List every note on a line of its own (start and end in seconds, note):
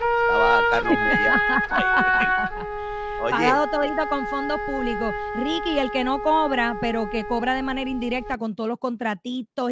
0.00 0.83 A#4
0.83 1.67 G#4
1.69 2.50 F#4
2.50 8.33 G#4